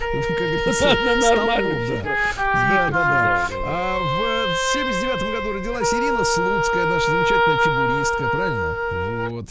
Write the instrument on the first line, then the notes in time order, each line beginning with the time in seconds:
oboe
0.00 A#4
2.04 G#4
2.36 G4
2.91 F4
3.50 C5
5.80 A#4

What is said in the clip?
как говорится, да, нормально. Столбом, да. да, да, да. А в 79 году родилась Ирина Слуцкая, наша замечательная фигуристка, правильно? Вот.